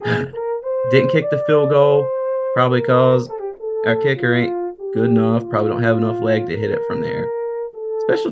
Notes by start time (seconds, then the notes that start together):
0.00 G#4
0.33 A#4
0.62 C5
1.21 D5
1.79 C5
2.67 A#4
3.29 A4
3.39 G4
3.59 A4
4.14 F4
4.78 G4
5.35 F4
6.53 A#4
7.73 A4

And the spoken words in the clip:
didn't kick the field goal, probably because our kicker ain't good enough. Probably don't have enough leg to hit it from there. Special